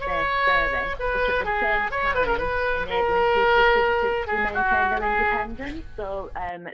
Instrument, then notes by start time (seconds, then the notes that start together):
oboe
0.00 C#5
0.99 B4
1.44 G#4
1.90 C#5
2.14 B4
2.26 A#4
2.38 B4
2.89 A#4
4.27 G#4
4.54 F#4
5.00 G#4